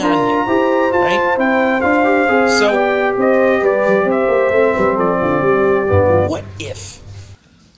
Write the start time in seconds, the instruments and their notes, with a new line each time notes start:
0.00 tuba D4, trombone F4, horn A#4, trumpet A#5
0.45 tuba E4, trombone G4, horn C5
0.91 trombone F4, tuba F4, trumpet A5
1.35 tuba C4, trombone E4, trumpet G5
1.81 tuba D4, trombone F4, trumpet F5
2.04 trombone G4
2.28 tuba C4, trombone G#4
2.67 tuba B3, trombone G4, horn D5, trumpet G5
3.16 tuba C4, horn C5, trumpet D#5
3.60 tuba G3, horn B4, trumpet D5
4.04 tuba C4, horn C5
4.10 trumpet E5
4.27 tuba A#3
4.51 tuba A3, trombone C4
4.74 tuba G3, horn B4
4.95 tuba F3, horn A4, trumpet D5
5.20 tuba D3, horn F4
5.41 tuba G3, horn G4
5.87 tuba G2, trombone B3
6.08 horn F4